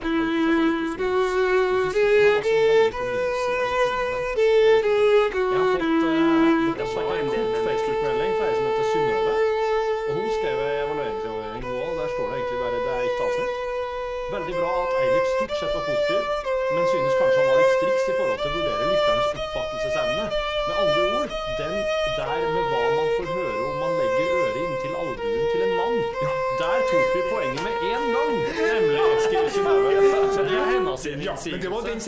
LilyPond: \new Staff \with { instrumentName = "violin" } { \time 4/4 \tempo 4 = 62 e'4 fis'4 gis'8 a'8 b'4~ | b'8 a'8 gis'8 fis'8 e'4 a'4~ | a'1 | b'2. c''4 |
d''4 c''2 d''4 | dis''4 d''4 dis''4 ais'4 | c''2 ais'4 c''4~ | c''8 ais'4 a'4 g'4 fis'8 | }